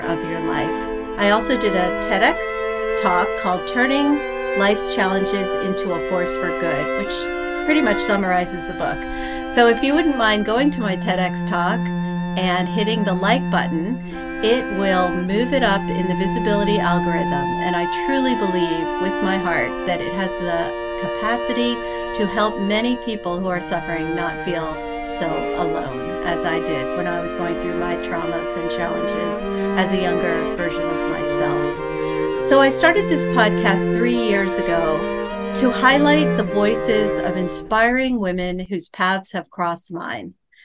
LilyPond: <<
  \new Staff \with { instrumentName = "violin" } { \time 4/4 \tempo 4 = 51 a'4 e''2 g''4~ | g''4 e''4 f''4 g''4~ | g''4 a''2. | g''4 a''2.~ |
a''4 ais''2. | g''4 f''4 dis''2 | d''4 dis''4 d''4 c''4~ | c''4 d''4 dis''8 d''8 c''4 | }
  \new Staff \with { instrumentName = "violin" } { \time 4/4 e'4 b'4 c''4 d''8 c''8 | d''4 c''4. b'8 c''4~ | c''1~ | c''1 |
d''1 | ais'4. gis'8 g'4 f'4~ | f'4 g'4 f'8 ais'4. | a'4 ais'4. gis'8 g'4 | }
  \new Staff \with { instrumentName = "viola" } { \time 4/4 c'4 e'4 a'4 g'4~ | g'2 f'4 e'4~ | e'4 f'2. | e'4 f'2.~ |
f'1 | dis'4 d'4 dis'4 c'4 | ais4. c'8 d'8 f'8 g'4 | f'2 ais4 dis'4 | }
  \new Staff \with { instrumentName = "cello" } { \time 4/4 a4 gis4 a4 b4~ | b4 c'4 d'4 c'4~ | c'4 f2. | c'4 f2 f'8 e'8 |
d'8 c'8 ais2. | dis4 ais4 c'4 a4 | ais8 gis8 g8 a8 ais8 d8 dis8 c8 | f4 ais8 gis8 g8 f8 dis4 | }
>>